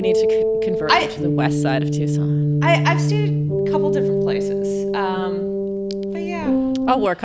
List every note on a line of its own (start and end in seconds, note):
0.00 1.16 A3
1.16 3.48 D3
3.48 6.42 G3
6.45 7.04 C4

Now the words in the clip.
need to c- convert I- to the west side of Tucson. I I've stayed a couple different places. Um, but yeah, I'll work